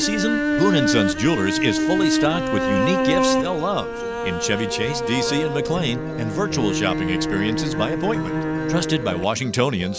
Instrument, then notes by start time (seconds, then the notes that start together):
cello
0.00 D4
1.14 D#4
2.30 C4
3.44 A#3
5.77 D#3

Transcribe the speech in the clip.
season? Boone & Sons Jewelers is fully stocked with unique gifts they'll love in Chevy Chase, DC, and McLean, and virtual shopping experiences by appointment. Trusted by Washingtonians